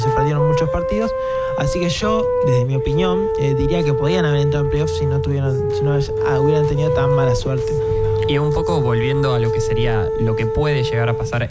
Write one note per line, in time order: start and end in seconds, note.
0.00 0.33 A4
0.36 0.64 B4
0.64 1.99 C5
2.00 2.68 B4
2.71 5.40 A4
5.40 6.06 G#4
6.06 6.74 A4
6.74 7.41 B4
7.41 11.46 A4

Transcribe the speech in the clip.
se perdieron muchos partidos. Así que yo, desde mi opinión, eh, diría que podían haber entrado en playoffs si no tuvieron, si no hubieran tenido tan mala suerte. Y un poco volviendo a lo que sería lo que puede llegar a pasar